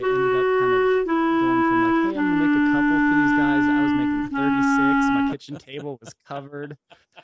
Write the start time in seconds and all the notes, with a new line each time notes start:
0.00 F#4
1.05 E4
2.14 D4
4.30 C#4